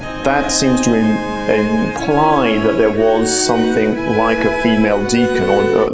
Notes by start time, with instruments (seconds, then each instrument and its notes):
0.00 cello C4, viola D#4, violin D#5 G#5
0.98 cello G#3, violin C5
1.96 cello C#4, viola E4, violin C#5
2.95 cello D#4, viola F#4, violin F#5
3.45 violin B4
3.92 viola E4, cello E4, violin G#5
4.90 cello B3, viola F#4, violin F#5
5.41 violin A4